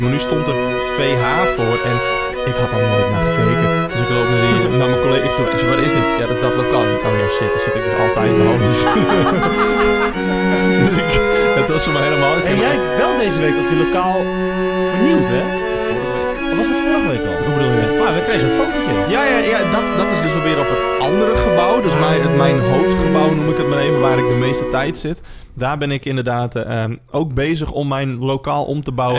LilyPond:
<<
  \new Staff \with { instrumentName = "violin" } { \time 4/4 \tempo 4 = 77 dis''4. e''8 fis''4 dis''4 | e''4 fis''4 dis''4 e''4 | dis''4 cis''2 dis''4 | f''4 fis''4 f''4 fis''4 |
gis''2 a''2~ | a''4 gis''4 fis''2~ | fis''4 e''2 d''4 | cis''2 b'2 | }
  \new Staff \with { instrumentName = "violin" } { \time 4/4 b'2 cis''4 b'4~ | b'4 cis''4 b'4. ais'8 | b'2 ais'8 gis'8 fis'4 | gis'4 ais'4 b'4 cis''4 |
dis''4 cis''2.~ | cis''2 a'2 | d''2 cis''4 b'4~ | b'4 ais'4 fis'2 | }
  \new Staff \with { instrumentName = "viola" } { \time 4/4 fis'1 | gis'4 fis'2 e'4 | fis'4 gis'4 fis'8 e'8 dis'8 cis'8 | b4 cis'4 gis'4 fis'4~ |
fis'4 f'4 fis'2~ | fis'4 e'4 d'4. e'8 | d'8 cis'8 b4 fis'2 | gis'4 fis'8 e'8 dis'2 | }
  \new Staff \with { instrumentName = "cello" } { \time 4/4 b,4 b4 ais4 b4 | e4 ais4 b4 cis'4 | dis'4 f'4 fis'8 fis8 b8 ais8 | gis4 fis4 gis4 ais4 |
b4 cis'4 fis2 | a8 b8 cis'4 d'4. cis'8 | b8 a8 gis4 ais4 b4 | e4 fis4 b,2 | }
>>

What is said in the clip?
Maar nu stond er VH voor. En ik had daar nooit naar gekeken. Dus ik loop naar, die, naar mijn collega toe. Ik zeg, waar is dit? Ja, dat is dat lokaal. Ik denk, oh ja, shit, daar zit ik dus altijd al. Dus, dus ik, het was voor mij helemaal... En jij hebt wel deze week ook je lokaal vernieuwd, hè? Of vorige week. Of was dat vorige week al? Hoe bedoel je? Ja, Nou, we kregen een fotootje. Ja, ja, ja dat, dat is dus alweer op het andere gebouw. Dus mijn, het, mijn hoofdgebouw noem ik het maar even, waar ik de meeste tijd zit. Daar ben ik inderdaad eh, ehm, ook bezig om mijn lokaal om te bouwen.